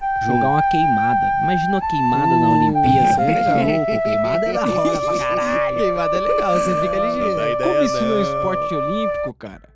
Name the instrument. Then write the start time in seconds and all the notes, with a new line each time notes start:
flute
0.00 G5
1.80 A5
2.73 G5
3.17 F5
3.62 E5
4.52 D5